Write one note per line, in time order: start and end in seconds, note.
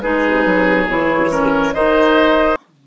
0.00 0.45 G#3
0.00 0.87 D#4
0.00 1.31 G#4
0.00 0.86 B4
0.45 0.88 F#3
0.88 1.74 E3
0.88 1.30 E4
0.88 1.73 C#5
1.30 1.73 C#4
1.30 1.73 A#4
1.73 2.56 D#3
1.73 2.56 D#4
1.73 2.56 C5
1.73 2.56 D#5